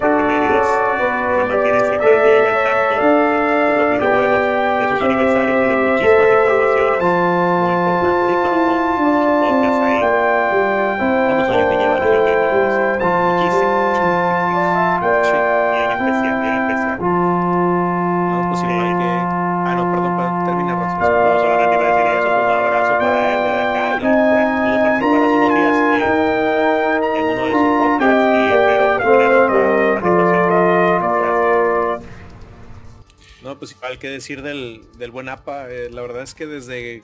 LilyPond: <<
  \new Staff \with { instrumentName = "trumpet" } { \time 4/4 \tempo 4 = 60 d''2 e''4 f''4 | g''4 e''2 a''4~ | a''2 g''2~ | g''4 a''2 g''4~ |
g''4 a''2.~ | a''4 f''2 g''4 | gis''4 ais''8 gis''8 g''4 ais''4 | g''4 f''8 dis''8 d''8 dis''8 d''4 | }
  \new Staff \with { instrumentName = "horn" } { \time 4/4 a'4 b'8 d''4 cis''8 d''4~ | d''4 c''2.~ | c''4 d''2 c''4~ | c''2~ c''8 d''16 e''16 d''4 |
c''1~ | c''4 d''2. | dis''4 ais'2. | dis''8 d''8 c''8 ais'8 a'4 ais'4 | }
  \new Staff \with { instrumentName = "trombone" } { \time 4/4 fis'4. g'8 a'2 | g'2 a'8 g'8 f'4~ | f'2. e'8 d'8 | e'4 f'2. |
e'4 f'2.~ | f'1 | dis'4 f'4 dis'4. f'8 | g'4 c'4 f'2 | }
  \new Staff \with { instrumentName = "tuba" } { \time 4/4 d'8 cis'8 b4 a4 d'4 | b4 c'4 a4 f4 | f'8 e'8 d'8 c'8 ais8 g8 c'8 ais8 | a8 g8 f8 g8 f4 ais4 |
c'4 f2.~ | f4 ais2 b4 | c'4 d'4 dis'4. d'8 | c'8 ais8 a8 g8 f4 ais4 | }
>>